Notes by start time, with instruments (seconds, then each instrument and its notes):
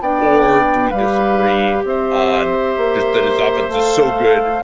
0.00 bassoon B3, clarinet D4, oboe D5, flute G5
0.89 bassoon G3, clarinet G4, oboe B4, flute F5
1.83 bassoon C4, oboe C5, flute E5
2.77 bassoon A#3
3.68 bassoon A3, clarinet A4, flute F5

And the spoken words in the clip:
or do we disagree on just that his offense is so good?